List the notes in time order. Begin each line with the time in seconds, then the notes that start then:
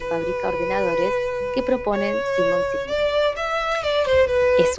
0.00 B4
1.92 C#5
2.87 D5
3.36 E5
3.83 D5
4.05 C5
4.27 B4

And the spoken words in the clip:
fabrica ordenadores que proponen Simon Sinek. Es